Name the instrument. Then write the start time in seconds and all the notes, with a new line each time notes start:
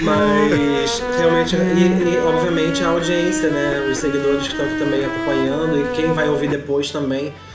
cello
0.02 G#3
0.50 A#3
0.99 B3
1.50 F#3
2.02 B3
2.49 C#4
3.00 D#4
3.49 E4
3.74 D#4
4.00 C#4
4.50 D#4
5.02 E4
5.47 B3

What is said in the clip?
Mas realmente, e, e, obviamente a audiência, né? Os seguidores que estão aqui também acompanhando e quem vai ouvir depois também